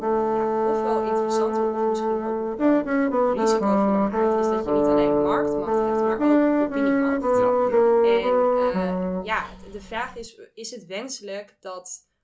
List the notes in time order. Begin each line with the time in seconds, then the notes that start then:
0.00 A3
2.58 D4
2.84 C#4
3.10 B3
3.36 A3
3.59 G3
4.11 A3
4.64 D3
5.64 A3
6.18 D4
6.69 C#4
7.21 B3
7.70 A#3
8.21 B3
8.72 F#3